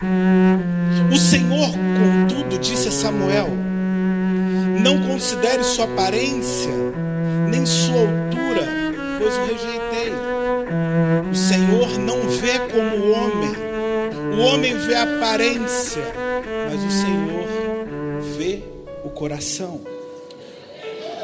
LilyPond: \new Staff \with { instrumentName = "cello" } { \time 4/4 \tempo 4 = 104 fis4 f2 fis4 | b,4 cis4 fis2~ | fis4 b4 b,2 | e2~ e8 e'8 dis'8 cis'8 |
b8 ais4 b4 e4 fis8~ | fis8 b,4 b8 a8 gis4 a8~ | a8 d4 d'4 cis'8 b8 ais8 | b8 a8 g4 a4 d4 | }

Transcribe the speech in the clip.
O Senhor, contudo, disse a Samuel: Não considere sua aparência, nem sua altura, pois o rejeitei. O Senhor não vê como o homem, o homem vê a aparência, mas o Senhor vê o coração.